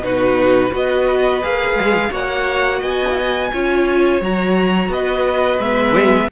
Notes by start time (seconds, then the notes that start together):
0.00 B2 D#4 F#4 B4
0.70 B3 F#4 B4 D#5
1.41 A#3 G#4 F5
1.74 G#3
2.10 A#3 F#4 C#5 F#5
2.78 B3 D#5 G#5
3.52 C#4 F4 C#5
4.20 F#3 F#4 A#5
4.88 B3 B4 D#5
5.58 G#3 B3 E5